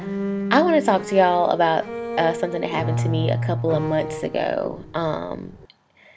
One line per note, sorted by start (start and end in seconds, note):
0.00 0.92 G3
0.95 1.84 G#3
1.84 2.77 A#3
2.77 3.70 A#2
3.72 4.64 D#3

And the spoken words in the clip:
I want to talk to y'all about uh, something that happened to me a couple of months ago. Um,